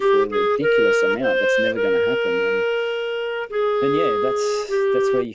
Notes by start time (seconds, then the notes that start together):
0.00 G4
0.29 G#4
0.60 A#4
1.19 C5
1.74 A#4
3.50 G#4
4.68 G4